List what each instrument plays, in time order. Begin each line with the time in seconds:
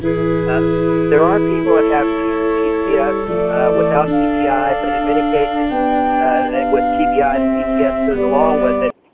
0.00 tuba E3, viola E4, clarinet G#4, flute B4
1.63 tuba A3, clarinet A4, flute C#5
2.86 tuba G3
3.27 tuba F3, viola A3, flute D5
3.68 tuba E3
4.06 viola D4, tuba D4, flute F5
5.69 tuba B3, clarinet G4, flute G5
6.52 flute F5
7.31 tuba C4, viola C4, flute E5
8.12 tuba G3, viola B3, flute D5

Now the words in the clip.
uh, there are people that have PTS uh, without TBI, but in many cases, uh, with TBI, the PTS goes along with it.